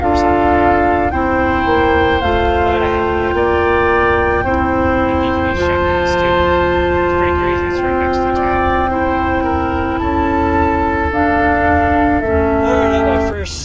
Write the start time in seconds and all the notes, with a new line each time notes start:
0.00 D4 F4 A4 F5
1.10 C4 E4 C5 G5
1.65 A#3
2.21 A3 F4 F5
2.78 G5
3.33 A#3 D5
4.43 C4 E4 C5
5.54 F3 F4 A5
7.76 C4 G5
8.34 D5
8.89 E4 C5
9.43 A#4
9.98 C#4 A4 A5
11.11 D4 F5
12.20 A3 C#4 E5
12.78 G4